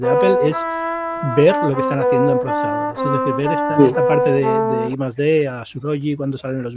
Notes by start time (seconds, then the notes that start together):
0.02 B3
0.51 E4
1.47 D4
1.73 C4
1.97 B3
2.45 D4
2.95 C4
3.42 D4
3.93 B3
4.41 A3